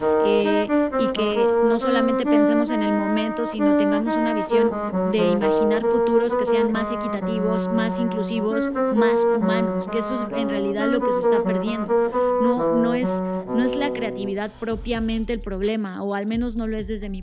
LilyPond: \new Staff \with { instrumentName = "bassoon" } { \time 4/4 \tempo 4 = 134 dis4 dis'8 d'8 c'8 gis8 ais4 | c'4 d'4 dis'2 | d'4 dis'4 ais8 gis8 fis8 f8 | dis4 ais4 b8 ais8 gis4 |
fis2. cis'8 c'8 | ais4 fis4 gis4 cis4 | cis'8 b8 ais8 fis8 gis8 ais8 b4 | e4 fis4 b,2 | }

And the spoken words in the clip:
eh, y que no solamente pensemos en el momento, sino tengamos una visión de imaginar futuros que sean más equitativos, más inclusivos, más humanos, que eso es en realidad lo que se está perdiendo. No, no, es, no es la creatividad propiamente el problema, o al menos no lo es desde mi